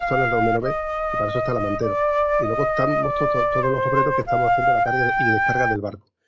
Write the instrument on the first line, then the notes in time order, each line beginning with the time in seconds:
flute
0.00 F5
0.61 D#5
1.81 D5
2.42 D#5
3.02 D5
3.62 C5
4.26 F5
4.85 G5